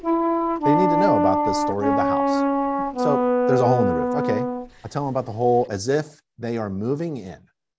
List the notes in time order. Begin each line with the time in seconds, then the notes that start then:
0.00 E4
0.58 D4
1.76 C#4
2.93 B3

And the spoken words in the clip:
They need to know about the story of the house. So there's a hole in the roof. Okay. I tell them about the hole as if they are moving in.